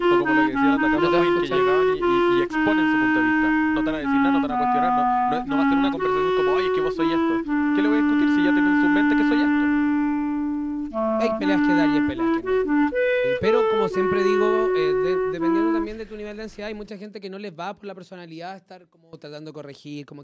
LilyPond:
\new Staff \with { instrumentName = "clarinet" } { \time 4/4 \tempo 4 = 121 f'8 dis'8 cis'8 dis'8 f'4 fis'4 | f'4 dis'2. | cis'4 b2 cis'4 | fis'2 e'4 d'4~ |
d'1~ | d'2 a4 d'4~ | d'8 e'8 fis'8 d'8 b'4 a'4 | fis'2. e'4 | }